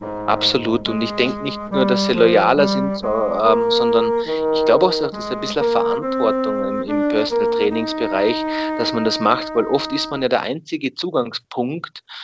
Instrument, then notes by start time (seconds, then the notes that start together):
bassoon
0.00 G#2
0.84 G#3
1.70 G3
2.13 F3
2.55 G3
3.02 G#3
3.43 A#3
4.25 D#3
5.11 G#3
5.58 A#3
6.00 C4
6.86 D4
7.29 A#3
7.68 D#4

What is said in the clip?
Absolut. Und ich denke nicht nur, dass sie loyaler sind, so, ähm, sondern ich glaube auch, dass das ein bisschen Verantwortung im, im Personal Trainingsbereich, dass man das macht, weil oft ist man ja der einzige Zugangspunkt